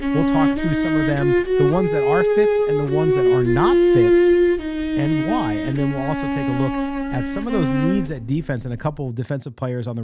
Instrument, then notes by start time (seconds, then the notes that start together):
viola
0.00 C#4
0.56 D#4
1.18 F4
1.45 F#4
1.72 G#4
2.87 F#4
3.45 F4
4.58 D#4
5.76 C#4
7.47 C4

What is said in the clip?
We'll talk through some of them, the ones that are fits and the ones that are not fits, and why. And then we'll also take a look at some of those needs at defense and a couple of defensive players on the